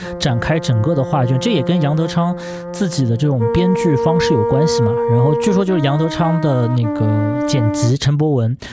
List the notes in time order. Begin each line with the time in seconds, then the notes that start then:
0.00 F3
3.38 A#3
5.65 D#4
6.81 D4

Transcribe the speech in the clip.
展开整个的画卷，这也跟杨德昌自己的这种编剧方式有关系嘛。然后据说就是杨德昌的那个剪辑陈博文，